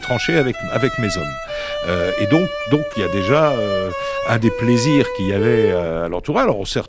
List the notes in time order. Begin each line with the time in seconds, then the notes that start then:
0.00 F#5
0.53 E5
1.47 D5
2.92 C#5
3.43 D5
3.89 C#5
4.42 B4
5.35 A4